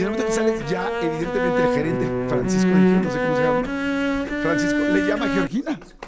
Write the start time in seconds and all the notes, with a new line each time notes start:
0.00 A3
0.62 A#3
1.24 B3
1.82 B2
2.43 F#3
3.03 B3
3.65 C#4
4.29 D4
5.17 C#4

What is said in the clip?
en el momento que sales, ya, evidentemente, el gerente, Francisco, dije, no sé cómo se llama, Francisco, le llama a Georgina.